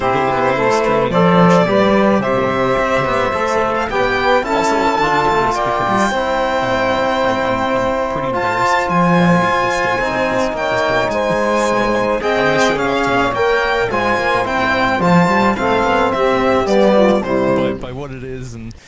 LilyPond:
<<
  \new Staff \with { instrumentName = "violin" } { \time 4/4 \tempo 4 = 108 c''2 d''2 | e''2~ e''8. f''16 g''4 | a''2 g''2~ | g''2. a''4 |
gis''2. g''4 | gis''2 g''4 f''4 | g''4 gis''4 g''4 a''4 | f''4 e''4 d''4 c''4 | }
  \new Staff \with { instrumentName = "saxophone" } { \time 4/4 g'4 a'8 b'8 c''4 b'4 | c''2. b'4 | a'2 d''4 c''4~ | c''1~ |
c''2. cis''4 | c''2 dis''4 cis''4~ | cis''4 c''2. | a'4 g'4. f'8 e'4 | }
  \new Staff \with { instrumentName = "trombone" } { \time 4/4 e'2 a'4 g'4~ | g'2 a'4 g'4 | e'4 f'2 e'4~ | e'2. f'4~ |
f'2 dis'2~ | dis'2 gis'2 | ais'4 f'4 e'4 f'4 | c'2 b4 g4 | }
  \new Staff \with { instrumentName = "cello" } { \time 4/4 c'8 b8 a4 f4 g4 | c4 c'8 b8 a4 b4 | cis'4 d'8 a8 ais8 g8 c'4~ | c'2. f'4 |
f4 f'4 c'4 ais4 | gis2 c'4 cis'4 | ais4 gis8 ais8 c'4 f8 g8 | a8 b8 c'4 g4 c4 | }
>>